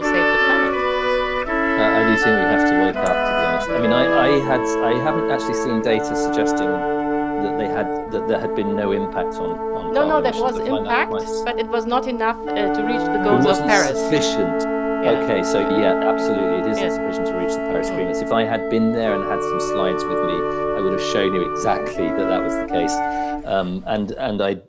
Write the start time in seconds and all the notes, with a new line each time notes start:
0.00 D4 F#4 A4 D5
0.40 C#4
0.71 B3 B4
1.44 C#4 E4 A4 E5
2.19 D4 F#5
2.92 G#3 B3 B4 E5
3.66 E3 E4 D5
3.82 G#4
4.37 A3 A4 C#5
5.81 D3 F#5
5.88 D4
8.04 A3 C#4 E5
12.43 D3 D4 F#5
12.80 E3
13.18 F#3
13.54 D3
13.89 A3 C#4 E5
19.02 D3 F#4 D5
21.93 C#4 E4 E5
22.67 D4 F#5